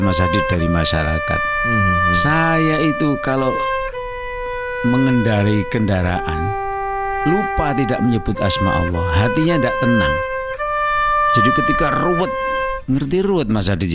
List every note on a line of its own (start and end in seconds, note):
0.00 0.56 C5
0.58 3.35 D5
3.35 3.91 C5
3.92 6.13 B4
6.13 8.35 G4
8.35 8.90 C5
8.92 9.46 B4
9.46 10.58 C5
10.58 12.24 D5
12.24 12.80 C5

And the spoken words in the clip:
Mas Hadi dari masyarakat. Mm-hmm. Saya itu kalau mengendarai kendaraan lupa tidak menyebut asma Allah, hatinya tidak tenang. Jadi ketika ruwet ngerti ruwet Mas Adit